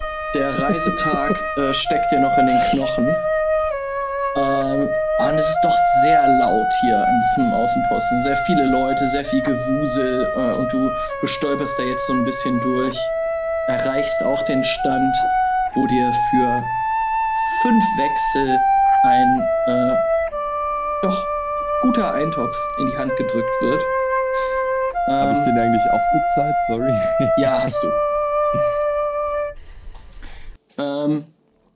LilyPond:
\new Staff \with { instrumentName = "flute" } { \time 4/4 \tempo 4 = 65 dis''2 f''4 dis''4 | cis''4 dis''4 f''4 fis''4 | f''2 dis''2 | cis''2 e''2 |
fis''4 gis''4 a''2 | g''4 e''4 d''2~ | d''4 c''2 f''4~ | f''4 e''4 d''2 | }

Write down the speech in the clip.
Der Reisetag äh, steckt dir noch in den Knochen. Ähm, und es ist doch sehr laut hier an diesem Außenposten. Sehr viele Leute, sehr viel Gewusel. Äh, und du, du stolperst da jetzt so ein bisschen durch. Erreichst auch den Stand, wo dir für fünf Wechsel ein äh, doch guter Eintopf in die Hand gedrückt wird. Habe ich Ähm, den eigentlich auch bezahlt? Sorry. ja, hast du. ähm,